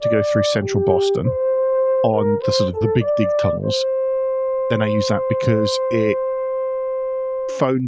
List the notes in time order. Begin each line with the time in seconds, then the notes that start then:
0.00 D5
0.61 G4
1.23 C5
2.12 A#4
2.40 C5
2.73 A4
3.00 D5
3.62 C5